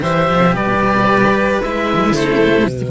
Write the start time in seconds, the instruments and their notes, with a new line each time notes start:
0.00 cello E3 G4, violin C5, oboe E5
0.29 cello F3
0.54 cello G3, violin B4, oboe D5
1.61 cello G#3 E4, oboe E5
2.14 cello A3, violin A4, oboe C5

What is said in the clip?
iş gerçekten çok daha zor. Bir de sürekli Ee, pozitif